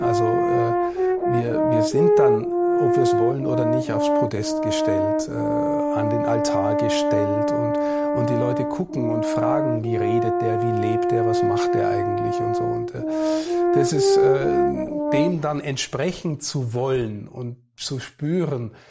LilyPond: \new Staff \with { instrumentName = "horn" } { \time 4/4 \tempo 4 = 125 f'2 fis'8 f'8 dis'4 | gis'4 f'2 dis'4 | d'4 dis'2 d'4~ | d'1~ |
d'2~ d'8 dis'4.~ | dis'8 f'2.~ f'8~ | f'2. dis'4 | f'4 g'4 f'8. dis'16 d'4 | }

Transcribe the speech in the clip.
Also äh, wir, wir sind dann, ob wir es wollen oder nicht, aufs Podest gestellt, äh, an den Altar gestellt und, und die Leute gucken und fragen, wie redet der, wie lebt der, was macht der eigentlich und so. Und äh, das ist äh, dem dann entsprechen zu wollen und zu spüren,